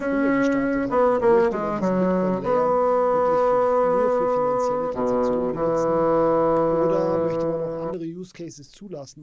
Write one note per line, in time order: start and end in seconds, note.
0.00 0.88 C#4
0.89 1.19 B3
1.20 1.50 A#3
1.51 1.80 G#3
1.80 2.40 F#3
2.43 4.93 B3
4.93 5.53 B2
5.54 7.94 E3